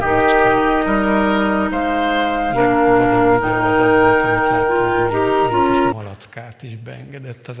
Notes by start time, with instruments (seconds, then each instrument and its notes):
0.00 bassoon D#3, clarinet D#4, oboe G4, flute D#5
0.84 bassoon G3, oboe A#4
1.70 bassoon G#3, oboe C5, flute F5
2.54 bassoon A#3, clarinet D4, oboe A#4
3.39 bassoon D#3, clarinet D#4, flute G5
4.67 clarinet F4
5.09 bassoon D#4, clarinet G4, flute A#5
5.50 bassoon C#4, clarinet F4